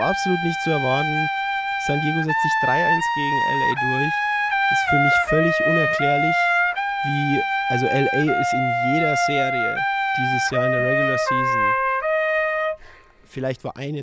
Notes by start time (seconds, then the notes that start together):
0.00 G5
2.27 A5
2.99 A#5
3.76 G#5
4.51 G5
4.87 F5
5.26 D#5
5.98 F5
6.75 G5
8.26 F5
9.76 G5
10.52 D#5
11.26 C5
12.01 D#5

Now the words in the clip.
absolut nicht zu erwarten. San Diego setzt sich 3-1 gegen LA durch. Ist für mich völlig unerklärlich, wie, also LA ist in jeder Serie dieses Jahr in der Regular Season. Vielleicht war eine